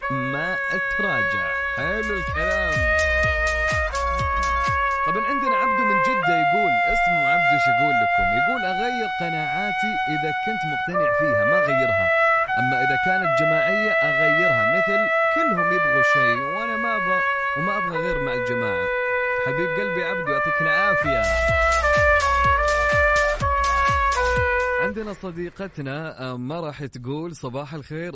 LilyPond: \new Staff \with { instrumentName = "trumpet" } { \time 4/4 \tempo 4 = 77 cis''2. dis''4~ | dis''4 cis''2 c''4 | f''2. fis''4~ | fis''2 d''4 e''4 |
fis''4 e''2. | d''4 cis''2 b'4~ | b'2 d''4 e''4 | d''8 cis''8 d''4 cis''4 b'4 | }